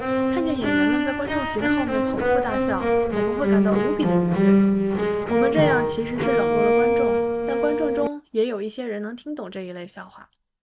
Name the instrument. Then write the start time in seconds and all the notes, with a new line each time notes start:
double bass
0.00 C4
0.63 D4
1.27 D#4
1.61 D4
1.87 C4
2.20 B3
2.49 C4
2.80 A#3
3.11 G#3
3.42 G3
3.74 G#3
4.03 F3
4.34 G3
4.97 G#3
5.28 A#3
5.57 D#3
6.21 A#3